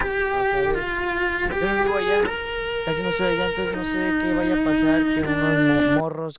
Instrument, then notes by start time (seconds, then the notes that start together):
cello
0.00 G4
0.74 F4
1.51 G4
1.86 G#4
2.26 A#4
3.73 D#4
5.25 D4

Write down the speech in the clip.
no sabes, yo no vivo allá, casi no estoy allá, entonces no sé qué vaya a pasar, que unos mo- morros